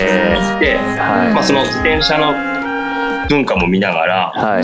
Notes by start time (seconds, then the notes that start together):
0.00 G3 D#4 A#4 D#5
0.30 A#3
0.64 G#3 C4 G#4
0.98 A#3 C#4
1.32 C4 D#4
1.66 G#3 C4
1.97 C#4 F5
2.30 C4
2.61 A#3 A#4 G5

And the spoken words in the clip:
って、はい、まあ、その自転車の文化も見ながら、はい。